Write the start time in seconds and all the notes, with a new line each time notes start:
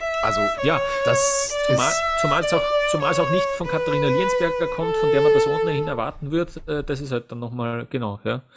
0.00 E5
0.57 C#5
1.50 D5
1.80 E5
2.41 D5
2.99 C#5
3.64 B4
4.80 A4